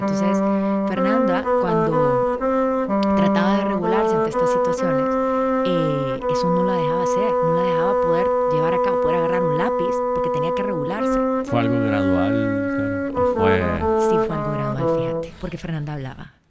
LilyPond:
\new Staff \with { instrumentName = "bassoon" } { \time 4/4 \tempo 4 = 126 g2 c'4 b8 a8 | b4 c'4 g2 | a4 b4 c'2~ | c'4 b2.~ |
b1~ | b2. c'4 | cis'2.~ cis'8 b8 | a8 gis8 a4 gis4 e4 | }